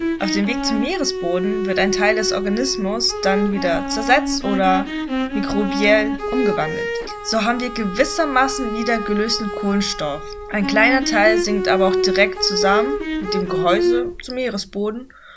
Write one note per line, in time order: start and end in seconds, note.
0.00 0.19 E4
0.19 0.41 D#4
0.44 0.88 C#4
0.89 3.08 F#4
3.08 3.52 G#4
3.53 4.41 C#4
4.41 4.62 C4
4.62 4.84 C#4
4.86 5.08 D#4
5.08 5.30 C4
5.30 6.18 C#4
6.18 6.61 G#4
6.61 7.05 A#4
7.07 10.60 G#4
10.60 11.02 C#4
11.02 11.24 D#4
11.24 11.45 F4
11.45 12.33 F#4
12.35 13.00 G#4
13.00 13.22 D#4
13.23 13.45 G#4
13.47 13.68 F#4
13.68 14.12 F4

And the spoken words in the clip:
Auf dem Weg zum Meeresboden wird ein Teil des Organismus dann wieder zersetzt oder mikrobiell umgewandelt. So haben wir gewissermaßen wieder gelösten Kohlenstoff. Ein kleiner Teil sinkt aber auch direkt zusammen mit dem Gehäuse zum Meeresboden